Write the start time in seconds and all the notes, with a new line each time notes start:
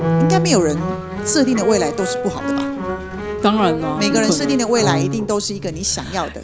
0.00 E3
0.78 F#3
1.15 G#3
1.57 A#3
1.97 B3
2.38 C#4
2.76 F#3
3.17 G#3
3.59 A#3
3.79 C4
3.96 C#4
4.38 G#3
4.79 C#3